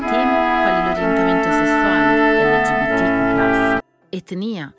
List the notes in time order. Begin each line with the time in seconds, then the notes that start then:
0.00 B3 E4 G#4 E5
0.96 A3 C#4 A4
1.45 D4
2.40 B3
2.87 A2 C#4
3.37 G4